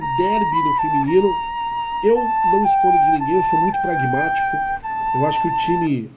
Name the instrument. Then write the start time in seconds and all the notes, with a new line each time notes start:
flute
0.00 A#5
0.52 B5
0.78 A5
1.06 A#5
2.14 A5
2.64 G5
3.18 A5
3.72 G5
4.82 A5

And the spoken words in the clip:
derby no feminino. Eu não escondo de ninguém, eu sou muito pragmático. Eu acho que o time